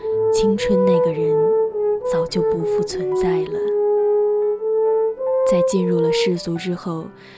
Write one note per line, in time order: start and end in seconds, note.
0.00 0.57 A4
0.57 1.13 B4
1.13 1.71 A4
1.71 2.00 G#4
2.00 2.29 B4
2.33 2.58 A4
2.58 2.87 G#4
2.90 3.47 F#4
3.47 4.58 G#4
4.58 5.16 A4
5.17 5.75 C5
5.76 6.34 A#4